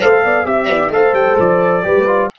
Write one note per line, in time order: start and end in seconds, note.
0.00 0.24 A3
0.00 0.45 A4
0.00 0.23 C5
0.00 0.46 F5
0.24 0.45 B3
0.24 0.47 D5
0.45 0.67 C4
0.45 0.90 G4
0.45 0.91 E5
0.45 0.70 E5
0.67 0.90 B3
0.67 0.93 D5
0.90 1.12 A3
0.90 1.82 A4
0.90 1.85 C5
0.90 1.14 F5
1.12 1.35 G3
1.12 1.37 G5
1.38 1.84 F3
1.38 2.30 D5
1.82 2.30 G3
1.82 2.05 G4
1.82 2.30 B4
2.07 2.30 F4